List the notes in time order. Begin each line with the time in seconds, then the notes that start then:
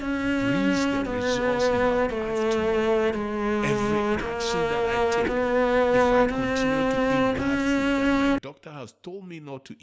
0.00 C#4
1.05 B3
2.10 A3
3.13 G#3
4.20 A#3
5.27 B3
6.29 C4
7.38 C#4